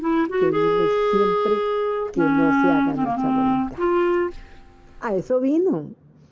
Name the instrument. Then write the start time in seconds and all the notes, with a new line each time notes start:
clarinet
0.00 E4
0.29 F#4
0.51 G#4
2.15 C#4
2.94 C4
3.04 A#3
3.15 C4
3.77 F4